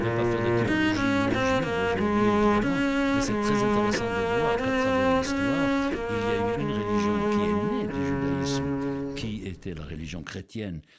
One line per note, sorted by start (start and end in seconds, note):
0.00 0.66 A#2
0.67 0.96 D#4
0.96 1.29 C#4
1.34 1.62 C4
1.62 1.95 A#3
1.99 2.62 G#3
2.62 3.27 C#4
3.27 3.93 G#3
3.97 4.59 A#3
4.59 5.24 C4
5.25 5.91 C#4
5.93 6.59 A#3
6.59 7.88 G#3
7.88 9.20 C#3